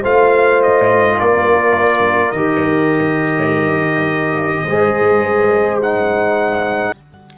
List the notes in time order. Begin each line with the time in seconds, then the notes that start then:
0.00 A3 F4 C5 F5
0.62 D#5
1.19 A#3 A#4 D5
2.31 D#3 G4 D#5
4.62 G#3 G#4 C5
5.82 D#4 F#5